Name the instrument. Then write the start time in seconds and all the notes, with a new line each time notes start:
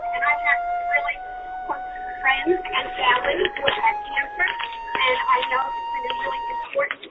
flute
0.00 F5
1.11 F#5
3.34 G#5
4.45 A#5